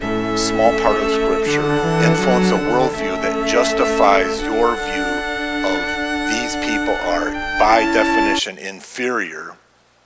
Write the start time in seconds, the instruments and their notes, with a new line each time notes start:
0.00 cello A2, viola C#4, violin A4 E5
0.73 cello A3
1.45 cello D3, viola D4, violin F#5
1.82 cello E3
2.18 cello F#3
2.57 cello D3
2.92 cello A3, viola C#4, violin E5
4.38 viola D4, cello D4, violin F#5
7.33 violin G5
7.66 cello C#4, viola E4, violin A5